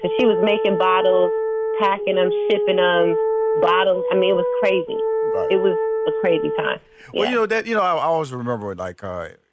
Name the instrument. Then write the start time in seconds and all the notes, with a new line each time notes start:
horn
0.00 A4
1.95 G#4
2.91 A4
3.91 B4
4.87 A4